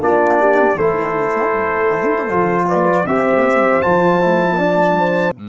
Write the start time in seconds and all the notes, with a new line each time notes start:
0.00 A#3 D4 F4 D5
0.39 G4
0.75 A3 E4 A4 C5
2.29 F3 F4
2.68 B4 D5
3.05 C4 G4 C5 E5
3.81 F3 F4 A5
4.20 E4
4.57 D4 D5
4.98 C5